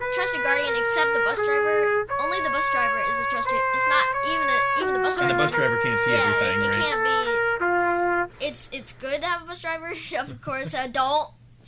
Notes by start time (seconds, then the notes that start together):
0.00 B4
0.66 A#4
1.37 G#4
2.09 C#5
3.45 C5
4.13 C#5
4.81 F#4
5.17 F4
5.53 A#4
6.90 A4
7.25 A#4
7.60 F4